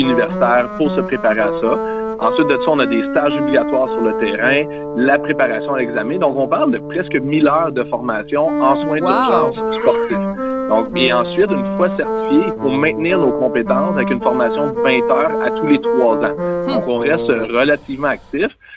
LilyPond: \new Staff \with { instrumentName = "bassoon" } { \time 4/4 \tempo 4 = 110 e8 fis8 gis8 fis8 gis8 e8 a4 | b4 cis'4 d'4 a4 | d1~ | d2.~ d8 d'8~ |
d'8 c'8 ais8 a8 ais8 g8 c'4 | f4 g4 a4 a,4 | d4 g4 a4 ais4 | a4 ais8 d8 f4 ais,4 | }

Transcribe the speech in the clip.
universitaires pour se préparer à ça. Ensuite de ça, on a des stages obligatoires sur le terrain, la préparation à l'examen. Donc, on parle de presque 1000 heures de formation en soins wow. d'urgence sportifs. Donc, et ensuite, une fois certifié, il faut maintenir nos compétences avec une formation de 20 heures à tous les trois ans. Hmm. Donc, on reste relativement actif.